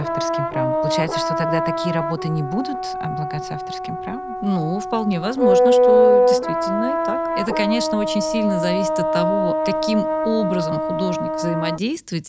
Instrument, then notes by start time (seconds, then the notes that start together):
trombone
0.00 E4
0.53 D#4
1.10 E4
2.16 F#4
5.36 B3
6.41 E4
7.51 D#4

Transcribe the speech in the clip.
авторским правом, получается, что тогда такие работы не будут облагаться авторским правом? Ну, вполне возможно, что действительно и так. Это, конечно, очень сильно зависит от того, каким образом художник взаимодействует